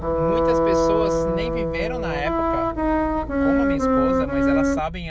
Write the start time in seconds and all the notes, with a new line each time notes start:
0.00 E3
2.23 E4
2.75 D#4
3.28 C#4
3.77 C4
4.26 C#4